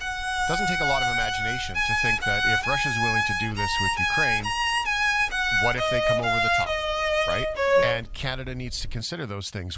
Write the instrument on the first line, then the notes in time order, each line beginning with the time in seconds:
violin
0.00 F#5
1.74 G#5
2.21 F#5
2.62 G#5
3.56 A#5
3.96 G#5
4.43 A#5
4.85 G#5
5.31 F#5
5.77 D#5
6.22 F5
6.65 D#5
7.56 C#5